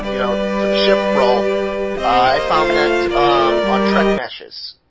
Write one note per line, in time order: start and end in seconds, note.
0.00 1.94 G3
0.00 2.52 G4
0.00 1.98 B4
0.00 1.97 D5
1.97 2.25 C4
1.97 3.09 C5
1.97 2.52 D#5
2.27 2.51 A#3
2.51 3.06 A3
2.51 3.63 F4
2.51 3.08 F5
3.07 3.35 A#3
3.07 4.18 A#4
3.07 3.89 D5
3.35 3.62 A3
3.62 4.18 G3
3.62 4.18 G4
3.89 4.17 D#5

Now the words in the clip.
you know for the ship role, uh, I found that um, on Trek Meshes